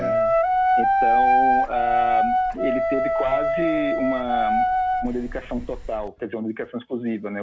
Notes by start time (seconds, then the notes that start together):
0.00 E5
0.43 F#5
0.81 G5
1.69 F#5
2.56 E5
4.23 F#5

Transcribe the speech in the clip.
né? Então, uh, ele teve quase uma uma dedicação total, quer dizer, uma dedicação exclusiva, né?